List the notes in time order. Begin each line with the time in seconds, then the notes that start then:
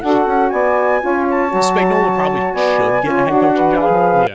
0.00 D4 F#4 A4 F#5
0.26 C#4
0.49 B3 D5 G#5
1.00 C#4 F4 C#5
1.30 A5
1.48 F#3 F#4
2.53 B3 D5 G#5
3.02 C#4 F4 C#5
3.27 D4 F#4 F#5
3.54 B4
3.79 G#4 F5
3.90 F3